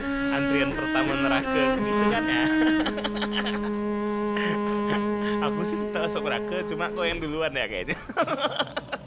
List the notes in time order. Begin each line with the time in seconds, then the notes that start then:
0.00 C#4
0.74 D#4
1.11 C#4
1.43 C4
1.78 G#3
2.14 D#4
2.85 G#3